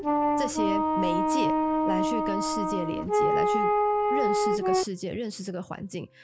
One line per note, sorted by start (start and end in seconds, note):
0.00 0.51 D4
0.51 3.05 D#4
3.07 4.58 G#4
4.58 4.83 F#4